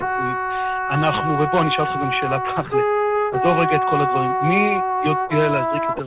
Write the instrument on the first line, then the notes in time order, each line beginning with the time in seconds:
trombone
0.00 F#4
2.71 G#4
3.32 F#4
5.30 E4